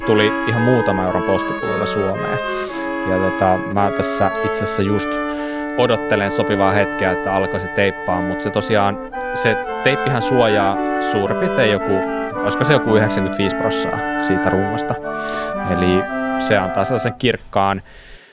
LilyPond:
<<
  \new Staff \with { instrumentName = "flute" } { \time 4/4 \tempo 4 = 112 cis''4 gis'4 cis''4 dis''4~ | dis''4 cis''2 e''4~ | e''4 fis''2.~ | fis''1~ |
fis''4 g''4 fis''4 g''4 | fis''4 e''2 d''4 | e''2 fis''2 | d''2 e''2 | }
  \new Staff \with { instrumentName = "oboe" } { \time 4/4 gis'2 cis''2 | c''4 gis'2 cis''4~ | cis''4 d''4 a'2~ | a'1~ |
a'4 b'4 c''4 b'4 | a'4 b'4 a'8 g'8 fis'4 | b'4 a'2. | fis'4 g'2. | }
  \new Staff \with { instrumentName = "clarinet" } { \time 4/4 e'4 dis'4 e'4 a'4 | gis'8 fis'8 e'2 gis'4 | a'2 d'2~ | d'1~ |
d'2 a'4 d'8 e'8 | fis'4 g'4 cis'4 d'4~ | d'4 cis'4 d'2 | a4 b4 c'4 b4 | }
  \new Staff \with { instrumentName = "bassoon" } { \time 4/4 cis'4 b4 a8 gis8 fis4 | gis4 cis2 cis'4 | a4 d'2 d4~ | d2. d'4 |
c'4 b4 a4 b8 cis'8 | d'4 g4 a4 b8 a8 | g4 a4 d2~ | d4 g4 c2 | }
>>